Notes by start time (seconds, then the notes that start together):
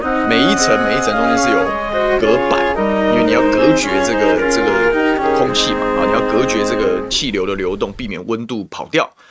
0.00 C4 D#4 D#5 F#5
0.29 C#4
0.55 C4 G#4
1.10 C#4 F5
1.36 C#5
1.64 G#3 D#5
1.92 F#4 C5
2.19 C#3 F4 G#4 C#5
2.75 G3 D#4 A#4 D#5
3.27 G#3 C5
3.54 C4 G#4
3.82 C#4 F4 C#5
4.09 D#4 C5
4.36 C#4 F4 A#4
4.65 A#3
4.91 D#4 G4
5.17 D#3 C#4 G#4
5.47 G#3 C4 D#4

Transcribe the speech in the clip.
每一层每一层中间是有隔板，因为你要隔绝这个这个空气嘛，哈，你要隔绝这个气流的流动，避免温度跑掉，